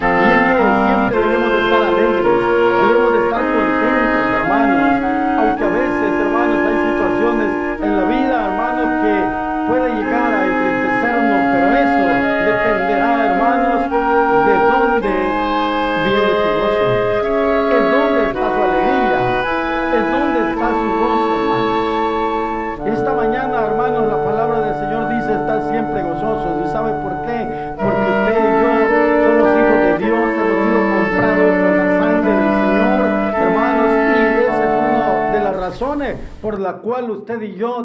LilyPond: <<
  \new Staff \with { instrumentName = "flute" } { \time 4/4 \tempo 4 = 54 f''4 c''4 cis''4 dis''4 | f''8 fis''8 gis''2 fis''4~ | fis''4 gis''4 f''4 dis''8 f''8~ | f''8 g''4 gis''4 dis''4 e''8~ |
e''8 fis''4 gis''4 a''4.~ | a''8 fis''2.~ fis''8~ | fis''4 e''4 d''4 cis''4 | d''4 e''2 fis''4 | }
  \new Staff \with { instrumentName = "oboe" } { \time 4/4 a'8 ais'8 c''4 ais'4 gis'4~ | gis'4 ais'2.~ | ais'4 gis'2.~ | gis'8 ais'4 c''2 cis''8~ |
cis''8 b'2 cis''4.~ | cis''8 a'2.~ a'8~ | a'4 ais'8 a'4 g'8 a'4~ | a'4 b'4 a'2 | }
  \new Staff \with { instrumentName = "clarinet" } { \time 4/4 c'4 f'2 dis'4 | cis'8 dis'8 f'2 dis'4~ | dis'2 cis'2~ | cis'4. dis'4 gis'4.~ |
gis'8 fis'4 e'2~ e'8~ | e'8 d'2.~ d'8~ | d'4. cis'8 d'4 e'4 | d'2 cis'4 a4 | }
  \new Staff \with { instrumentName = "bassoon" } { \time 4/4 f8 g8 a4 ais4 c'4 | cis'4 d'2 dis'4~ | dis'4 c'4 cis'2 | c'8 ais4 gis2 cis'8~ |
cis'8 dis'4 e'4 a4.~ | a8 d2.~ d8~ | d4 g8 a8 ais4 a8 g8 | fis4 g4 a4 d4 | }
>>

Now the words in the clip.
Y es que siempre debemos de estar alegres, debemos de estar contentos, hermanos. Aunque a veces, hermanos, hay situaciones en la vida, hermanos, que puede llegar a entristecernos, pero eso dependerá, hermanos, de dónde viene su gozo. ¿En dónde está su alegría? ¿En dónde está su gozo, hermanos? Esta mañana, hermanos, la palabra del Señor dice estar siempre gozosos. ¿Y sabe por qué? Porque usted y yo somos hijos de Dios, hemos sido comprados con la sangre del Señor, hermanos, y esa es una de las razones por la cual usted y yo